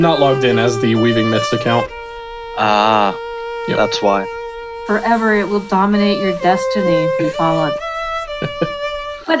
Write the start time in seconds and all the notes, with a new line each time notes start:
0.00 G4
0.94 D5
1.64 C5
1.88 A#4
5.92 D5
6.39 C5
7.33 D5
7.80 E5
8.27 D5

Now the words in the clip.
not logged in as the Weaving Myths account. Ah, Yep. that's why. forever it will dominate your destiny if you follow it. but